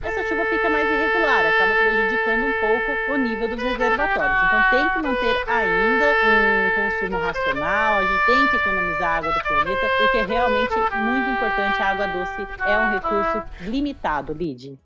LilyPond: \new Staff \with { instrumentName = "oboe" } { \time 4/4 \tempo 4 = 143 a'1~ | a'1~ | a'8 b'8 a'8 g'8 fis'2 | b'4 a'2.~ |
a'4 ais'8 c''8 d''2~ | d''2 e''8 d''8 c''4~ | c''8 b'4 a'8 g'2~ | g'2 fis'4 e'4 | }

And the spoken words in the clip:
essa chuva fica mais irregular, acaba prejudicando um pouco o nível dos reservatórios. Então tem que manter ainda um consumo racional, a gente tem que economizar água do planeta, porque é realmente muito importante. A água doce é um recurso limitado, Lid.